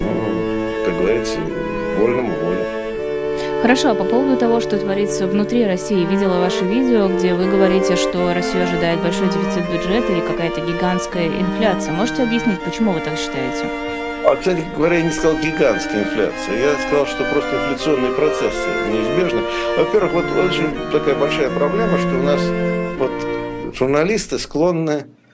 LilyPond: <<
  \new Staff \with { instrumentName = "violin" } { \time 4/4 \tempo 4 = 81 cis''2 b'4 cis''4 | d''1~ | d''2 c''4 f''4 | dis''2 d''4 dis''4 |
g''4 f''2. | g''2 gis''4 g''8 f''8 | dis''4 f''8 dis''8 d''4 f''4 | dis''4 cis''4 c''4 ais'4 | }
  \new Staff \with { instrumentName = "violin" } { \time 4/4 a'2 b'4 a'4~ | a'1 | ais'4. a'8 g'4 a'4 | ais'4 c''4 ais'2~ |
ais'1~ | ais'2 c''4 d''4 | c''2 ais'4 f'4 | fis'4 f'2. | }
  \new Staff \with { instrumentName = "viola" } { \time 4/4 e'1 | fis'1 | g'4 f'4 e'8 d'8 c'4 | g'4 f'2 dis'4~ |
dis'4 d'2. | dis'2. d'4 | g'4 f'2 ais4~ | ais2 a4 d'4 | }
  \new Staff \with { instrumentName = "cello" } { \time 4/4 a,4 a4 gis4 a4 | d1 | g8 a8 ais2 a4 | g4 a4 ais4 g4 |
dis4 ais2. | dis'4 d'4 c'4 b4 | c'8 ais8 a4 ais4 d4 | dis4 f2 ais,4 | }
>>